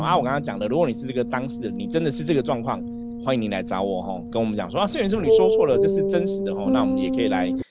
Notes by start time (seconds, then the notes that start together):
0.00 A#3
5.23 A3
5.71 G3
6.64 C4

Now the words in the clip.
啊，我刚刚讲的，如果你是这个当事人，你真的是这个状况，欢迎你来找我哈，跟我们讲说啊，摄影师你说错了，这是真实的哦。那我们也可以来